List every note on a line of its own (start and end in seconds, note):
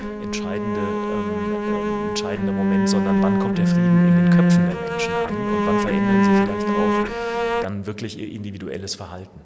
0.00 2.35 G#3
2.37 3.53 G3
3.53 4.71 F3
4.71 5.28 A#3
5.28 5.87 G#3
5.89 6.48 G3
6.48 7.06 G#3
7.07 7.65 A#3